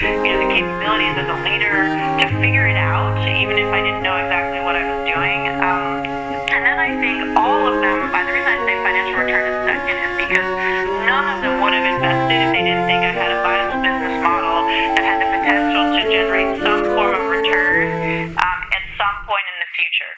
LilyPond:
<<
  \new Staff \with { instrumentName = "flute" } { \time 4/4 \tempo 4 = 105 gis'8 ais'8 c''4 ais'2 | gis'2 dis''4 f''4~ | f''2.~ f''8 fis''8 | gis''2. ais''4 |
gis''2 ais''2 | a''4 g''4 f''4 g''4~ | g''4 a''4 g''4 f''4 | e''4 d''4 cis''4 b'4 | }
  \new Staff \with { instrumentName = "flute" } { \time 4/4 dis'4 gis'2 g'4 | dis'2 gis'2~ | gis'1~ | gis'4 c''4 cis''2 |
dis''4 cis''2. | c''4. ais'8 a'4 d''4 | c''8 ais'8 a'2.~ | a'8 g'8 f'4 a'2 | }
  \new Staff \with { instrumentName = "cello" } { \time 4/4 c'4 f'2 dis'8 cis'8 | c'2. cis'4~ | cis'1 | dis'2 f'4 fis'4~ |
fis'4 f'4 fis'4 f'4~ | f'4 e'4 f'2 | e'2. d'4 | cis'4 d'8 b8 cis'8 d'8 e'4 | }
  \new Staff \with { instrumentName = "tuba" } { \time 4/4 gis8 g8 f8 dis8 cis4 dis4 | gis,2 gis4 cis'4~ | cis'4 cis2 cis'4 | c'4 gis4 cis'4 ais4 |
b4 cis'4 fis4 g4 | c'4 c4 f4 ais4 | c'4 cis'2 d'4 | a4 gis4 a4 e4 | }
>>